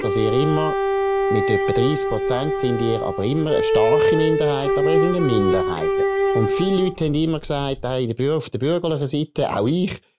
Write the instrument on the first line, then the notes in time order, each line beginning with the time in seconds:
violin
0.00 G4
3.47 A4
4.62 G4
5.18 F#4
5.78 G4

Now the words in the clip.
Dass ihr immer mit etwa 30 Prozent sind ihr aber immer eine starke Minderheit, aber ihr sind eine Minderheit. Und viele Leute haben immer gesagt, hey, auf der bürgerlichen Seite, auch ich,